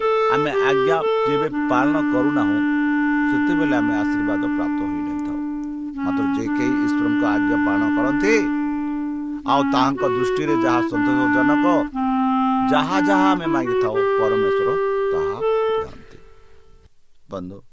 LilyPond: \new Staff \with { instrumentName = "clarinet" } { \time 4/4 \tempo 4 = 121 a'4 g'4 a'4 d'4~ | d'1~ | d'1 | cis'4 d'2.~ |
d'2. cis'4 | fis'4 e'4 d'2 | c'2 d'4 e'8 fis'8 | g'2. a'4 | }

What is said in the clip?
ଆମେ ଆଜ୍ଞା ଯେବେ ପାଳନ କରୁନାହୁଁ ସେତେବେଳେ ଆମେ ଆଶୀର୍ବାଦ ପ୍ରାପ୍ତ ହୋଇନଥାଉ। ମାତ୍ର ଯେ କେହି ଈଶ୍ୱରଙ୍କ ଆଜ୍ଞା ପାଳନ କରନ୍ତି ଆଉ ତାହାଙ୍କ ଦୃଷ୍ଟିରେ ଯାହା ସନ୍ତୋଷଜନକ ଯାହା ଯାହା ଆମେ ମାଗିଥାଉ ପରମେଶ୍ୱର ତାହା ଦିଅନ୍ତି। ବନ୍ଧୁ